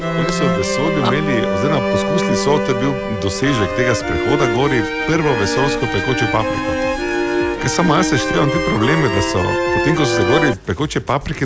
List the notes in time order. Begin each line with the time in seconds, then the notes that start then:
0.00 E3 G4 C5 E5
0.30 F3
0.59 G3 D5
1.20 B4
3.41 C4 C5 D#5
3.68 D4
4.00 F4 A#4 F5
4.59 D#4 G5
5.20 A#3 D4 G#5
5.79 D#4 G5
6.06 D4
6.36 C4 C5 G#5
6.95 D4 F4 A#4
7.57 D#4 G5
8.14 G4 C5
8.48 C6
8.75 E4 C#5 A#5
9.08 C5
9.36 F4 A5
9.94 B3 D5 G5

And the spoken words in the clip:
oni so v vesolju imeli, oziroma poskusili so, to je bil dosežek tega sprehoda, gori prvo vesoljsko pekoče papriko. Ker samo jaz seštevam te probleme, da so potem, ko so se gori pekoče paprike